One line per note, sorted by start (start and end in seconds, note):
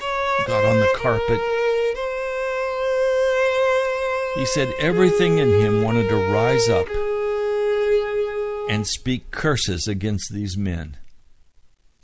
0.00 0.47 C#5
0.47 0.96 C5
0.98 1.94 A#4
1.94 4.89 C5
4.90 5.87 G#4
5.87 6.86 A#4
6.88 8.84 G#4